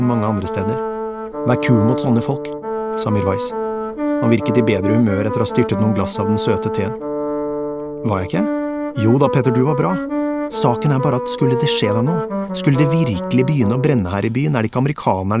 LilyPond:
\new Staff \with { instrumentName = "bassoon" } { \time 4/4 \tempo 4 = 137 gis4 a2 d4~ | d2 a4 b4 | a4 d'4 d4 d'8 cis'8 | b8 a8 g4 a2 |
d2. d'4~ | d'8 cis'8 b8 a8 b8 cis'8 d'4 | a4 b4 ais4 b8 a8 | g8 fis8 e4 fis4 b,4 | }